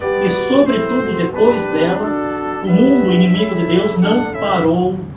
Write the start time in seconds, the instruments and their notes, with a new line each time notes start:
0.00 tuba G3, trombone B3, horn G4, trumpet D5
0.31 horn F#4
0.65 tuba A3, trombone C4, horn E4, trumpet C5
1.01 horn F#4
1.30 tuba B3, trombone D4, horn G4, trumpet B4
1.69 tuba C4
1.97 tuba D4, horn F#4, trumpet A4
2.65 trombone B3, horn G4, trumpet E5
3.34 tuba C#4, trombone E4, horn A4
4.00 tuba D4, trombone D4, trumpet F#5
4.32 tuba C#4, trombone E4, trumpet E5